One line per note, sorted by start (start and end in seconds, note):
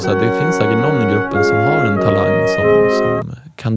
0.00 1.29 F#3
0.00 2.60 C#4
0.00 1.29 A#4
0.00 1.31 F#5
1.29 1.95 G#3
1.29 1.94 F4
1.29 1.96 F5
1.95 2.59 F#3
1.95 2.59 A#4
1.95 3.22 D#5
2.59 3.22 G#3
2.59 3.22 C4
2.59 2.90 G#4
2.90 3.22 F#4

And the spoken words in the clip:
Så här, det finns säkert någon i gruppen som har en talang som, som kan